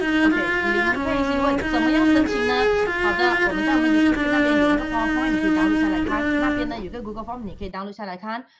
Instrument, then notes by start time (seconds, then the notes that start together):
cello
0.00 D#4
0.31 F4
0.95 C#4
1.61 D#4
2.26 G#4
2.86 F4
3.50 D#4
4.15 D4
4.78 D#4
6.07 D4